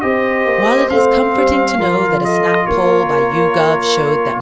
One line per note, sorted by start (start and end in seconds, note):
0.00 0.45 C4
0.00 0.90 G4
0.00 1.77 C5
0.00 0.88 D#5
0.45 0.89 A#3
0.89 1.35 A3
0.89 1.79 C4
0.89 2.22 F5
1.35 1.77 G3
1.77 2.66 F3
1.77 4.40 F4
1.77 2.21 A#4
2.24 2.66 A4
2.24 2.66 D#5
2.66 4.40 A#3
2.66 4.40 A#4
2.66 4.40 C#5